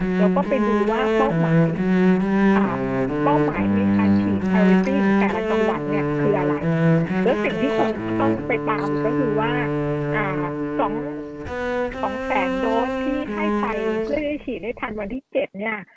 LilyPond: \new Staff \with { instrumentName = "cello" } { \time 4/4 \tempo 4 = 136 fis4 gis4 a4 e4 | fis4 g4 c4 d4 | g,2 fis4 g4 | a4 d2 e4 |
fis8 gis8 a4 a,4 d4~ | d1~ | d2 b4 c'4~ | c'2 gis4 a4 | }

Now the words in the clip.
เราก็ไปดูว่าเป้าหมายอ่า เป้าหมายในการฉีด priority ของแต่ละจังหวัดเนี่ยคืออะไร แล้วสิ่งที่คุณก็ต้องไปตามอีกก็คือว่าอ่าสองสองแสนโดสที่ให้ไปเพื่อได้ฉีดได้ทันวันที่เจ็ดเนี่ย